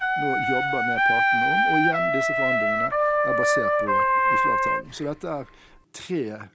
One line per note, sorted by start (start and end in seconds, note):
0.00 0.96 F#5
0.96 1.93 G5
1.93 2.90 E5
2.90 3.87 D5
3.87 4.84 C5